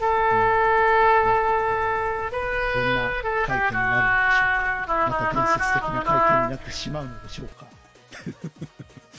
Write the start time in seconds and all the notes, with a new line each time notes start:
0.00 A4
2.31 B4
3.23 A4
3.48 G4
3.72 F#4
4.87 E4
5.10 D#4
5.34 E4
5.58 F#4
5.81 D#4
6.04 E4